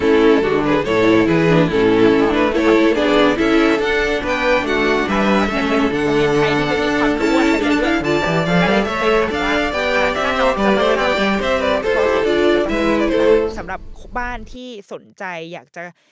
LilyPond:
<<
  \new Staff \with { instrumentName = "violin" } { \time 4/4 \tempo 4 = 142 a'4. b'8 cis''4 b'4 | a'4. b'8 cis''4 d''4 | e''4 fis''4 g''4 fis''4 | e''2 fis''2~ |
fis''4 a''4 f''16 a''16 f''8 a''4 | f''4 e''4 f''4 g''4 | e''4 d''4 g''4 e''8 d''8 | c''4 d''4 e''8. d''16 c''4 | }
  \new Staff \with { instrumentName = "violin" } { \time 4/4 e'4 fis'8 gis'8 a'4 gis'4 | e'2 a'4 gis'4 | a'2 b'4 fis'4 | b'4 a'2.~ |
a'2. d''4~ | d''4 cis''4 d''2~ | d''8 c''8 b'8 c''8 d''4 c''8 b'8 | a'2 b'4 a'4 | }
  \new Staff \with { instrumentName = "viola" } { \time 4/4 cis'4 d'4 e'4. d'8 | cis'4. d'8 e'4 d'4 | e'4 d'2.~ | d'4 cis'4 d'2~ |
d'4 e'4 d'8 e'8 f'8 g'8 | a'2. g'4~ | g'1 | a'8 g'8 f'4 e'2 | }
  \new Staff \with { instrumentName = "cello" } { \time 4/4 a4 d4 a,4 e4 | a,4 a2 b4 | cis'4 d'4 b4 a4 | g4 a4 d2 |
d'4 cis'4 d'4 d8 e8 | f8 g8 a4 d'4 b4 | c'4 g8 a8 b8 g8 c'4 | f'8 e'8 d'4 gis4 a4 | }
>>